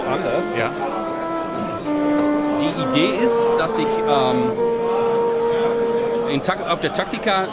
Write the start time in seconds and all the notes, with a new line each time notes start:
0.00 F4
0.89 E4
1.83 D4
2.75 C4
3.16 A#3
3.66 A3
4.55 A#3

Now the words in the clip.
anders. ja. Die Idee ist, dass ich ähm, auf der Taktika